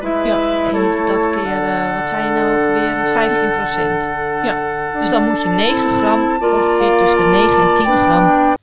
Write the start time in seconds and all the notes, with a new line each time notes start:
0.00 G#3 E4 B4 E5
0.72 A3 A4 C#5
1.42 D3 D4 F#5
4.93 D4
5.32 A5
5.66 C4 E4
6.40 A#3 F4 D5
6.78 F5
7.15 A5
7.84 B3 D4 G5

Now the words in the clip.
Ja, En je doet dat keer, eh, wat zei je nou ook weer? 15 procent. Ja. Dus dan moet je 9 gram, ongeveer tussen de 9 en 10 gram